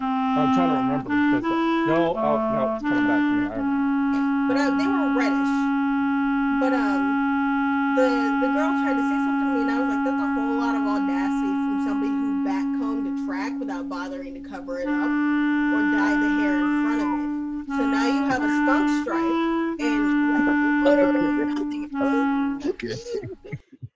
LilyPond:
\new Staff \with { instrumentName = "clarinet" } { \time 4/4 \tempo 4 = 85 c'4. d'8 e'4 a4 | d'4 cis'2.~ | cis'1~ | cis'1~ |
cis'1~ | cis'4 d'2.~ | d'4 cis'4 d'4 e'4 | d'2. cis'4 | }